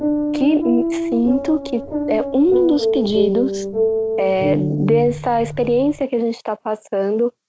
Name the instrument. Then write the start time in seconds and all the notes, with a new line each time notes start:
tuba
0.00 D4
0.60 E4
1.25 C#4
1.91 D4
2.16 C#4
2.51 B3
2.78 A3
3.13 G3
3.72 A3
4.41 D3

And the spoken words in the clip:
Que sinto que é um dos pedidos é, dessa experiência que a gente está passando,